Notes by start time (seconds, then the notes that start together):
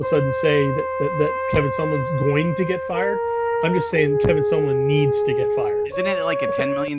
0.01 C5
2.93 A#4
3.94 G#4
5.91 C#5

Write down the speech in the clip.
a sudden say that, that that Kevin Sumlin's going to get fired. I'm just saying Kevin Sumlin needs to get fired. Isn't it like a ten million